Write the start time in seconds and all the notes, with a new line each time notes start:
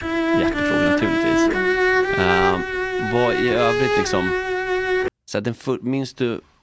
0.01 E4
0.52 D4
0.99 E4
1.53 F#4
2.04 G4
2.53 F#4
3.56 G#4
4.04 F#4